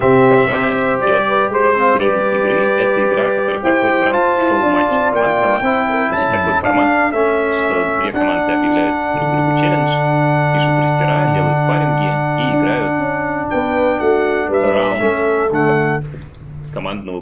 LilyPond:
<<
  \new Staff \with { instrumentName = "trumpet" } { \time 4/4 \tempo 4 = 120 e''2 d''4 c''4 | d''2.~ d''16 g''8.~ | g''16 a''2 g''4.~ g''16~ | g''16 a''4 f''4 e''4.~ e''16~ |
e''16 fis''2.~ fis''8.~ | fis''1~ | fis''2. g''4 | fis''4 e''2 fis''4 | }
  \new Staff \with { instrumentName = "horn" } { \time 4/4 g'4 c''4. b'8 c''8 f''8 | b'2.~ b'16 c''8.~ | c''4~ c''16 d''2 c''8 ais'16~ | ais'16 a'2.~ a'8.~ |
a'1~ | a'1~ | a'2. b'4 | fis'4 b'4 a'2 | }
  \new Staff \with { instrumentName = "trombone" } { \time 4/4 c'4 g'2~ g'8 c'8 | g'1~ | g'16 f'2. e'8.~ | e'4~ e'16 d'4 cis'4.~ cis'16~ |
cis'16 d'2.~ d'8.~ | d'1~ | d'1~ | d'2 cis'4 a4 | }
  \new Staff \with { instrumentName = "tuba" } { \time 4/4 c4 c'4 g4 gis4 | g2.~ g16 e'8.~ | e'16 f'8 e'8 d'8 c'8 ais4 c'8.~ | c'16 cis'4 d'4 a4.~ a16~ |
a16 d'2 d4.~ d16~ | d1~ | d4 d'4 cis'4 b4 | a4 g4 a4 d4 | }
>>